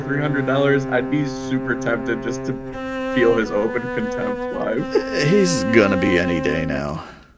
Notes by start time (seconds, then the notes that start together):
0.00 C3
2.73 C4
3.43 B3
4.77 C4